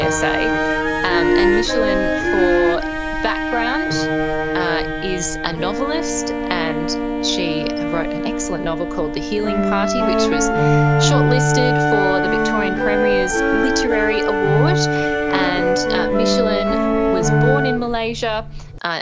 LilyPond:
<<
  \new Staff \with { instrumentName = "clarinet" } { \time 4/4 \tempo 4 = 108 g''4. gis''8 ais''4 gis''4~ | gis''4 g''2.~ | g''2 f''2~ | f''1~ |
f''4 e''4. f''4. | fis''2. g''4~ | g''4 fis''2.~ | fis''4 e''2 fis''4 | }
  \new Staff \with { instrumentName = "horn" } { \time 4/4 ais'2. c''4 | ais'1~ | ais'1~ | ais'1~ |
ais'2 a'2~ | a'2. b'4 | a'1 | b'2 a'2 | }
  \new Staff \with { instrumentName = "viola" } { \time 4/4 dis'2 f'4 dis'4 | f'4 dis'2.~ | dis'2 d'2~ | d'1~ |
d'2 cis'4 d'4~ | d'1 | e'4 d'2.~ | d'2 cis'4 a4 | }
  \new Staff \with { instrumentName = "double bass" } { \time 4/4 dis4 dis'4 d'4 c'4 | d'4 dis'2 dis4~ | dis2 ais2~ | ais1~ |
ais4 g4 a4 d4~ | d2 a4 b4 | cis'4 d'4 d4 d'8 cis'8 | b8 a8 g4 a4 d4 | }
>>